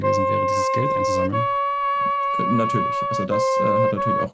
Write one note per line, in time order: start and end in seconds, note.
0.01 1.30 C5
1.30 3.28 C#5
3.28 3.94 C5
3.94 4.26 C#5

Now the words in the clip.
gewesen wäre, dieses Geld einzusammeln? Äh, natürlich. Also das äh, hat natürlich auch